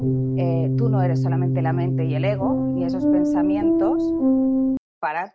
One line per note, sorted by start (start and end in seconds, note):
0.00 2.40 C3
2.41 2.99 C4
2.99 3.59 D4
3.59 4.19 E4
4.19 4.77 C4